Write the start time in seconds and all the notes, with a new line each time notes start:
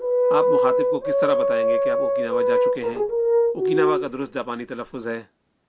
0.00 B4
1.01 C#5
2.28 B4
2.82 A#4
2.95 G#4
3.09 A#4
3.57 F#4